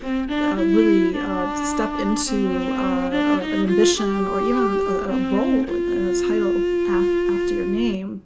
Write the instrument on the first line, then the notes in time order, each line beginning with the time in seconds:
viola
0.02 C4
0.28 D4
0.57 E4
1.13 D4
2.26 C4
3.11 D4
3.41 D#4
3.67 F4
3.96 G4
5.08 C4
5.69 F4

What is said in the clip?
uh, really uh, step into uh, an ambition or even a, a role and a title af- after your name.